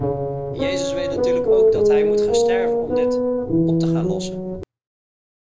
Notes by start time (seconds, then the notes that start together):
0.00 C#3
0.58 C#4
1.17 B3
1.45 A3
1.74 G#3
2.29 A#3
2.89 B3
3.49 E3
4.02 F#3